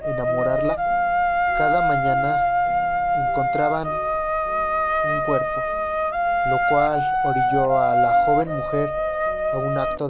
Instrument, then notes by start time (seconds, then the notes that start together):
flute
0.00 D#5
0.76 F5
3.81 D#5
6.12 F5
6.90 F#5
7.67 F5
8.45 D#5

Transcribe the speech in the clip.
enamorarla, cada mañana encontraban un cuerpo, lo cual orilló a la joven mujer a un acto